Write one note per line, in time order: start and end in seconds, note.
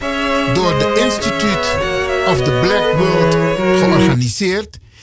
0.01 0.59 C#4
0.01 1.79 G#4
0.01 0.60 C#5
0.01 0.60 E5
0.59 1.18 G#3
0.59 1.19 C5
0.59 1.20 D#5
1.19 1.48 C#4
1.19 2.68 C#5
1.19 1.80 E5
1.48 1.78 B3
1.79 2.36 A#3
1.79 2.68 F#4
1.79 2.08 F#5
2.08 2.37 E5
2.36 2.96 B3
2.36 2.96 D#5
2.68 2.82 G#4
2.68 3.56 B4
2.82 2.95 A4
2.95 3.55 E3
2.95 3.55 G#4
2.95 4.15 C#5
3.56 4.15 F#3
3.56 3.85 F#4
3.56 4.15 A#4
3.85 4.15 E4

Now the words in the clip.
door de Institute of the Black World georganiseerd,